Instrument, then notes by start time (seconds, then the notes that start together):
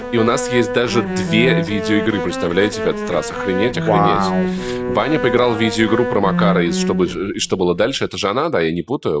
cello
0.00 B3
0.88 G3
1.06 F#3
1.26 E3
1.68 A3
2.10 B3
2.29 C4
2.53 B3
2.72 A3
2.91 G#3
3.14 A#3
3.33 B3
3.74 E3
4.17 F#3
4.57 B2
4.99 B3
5.43 A#3
5.79 B3
6.24 F3
6.65 F#3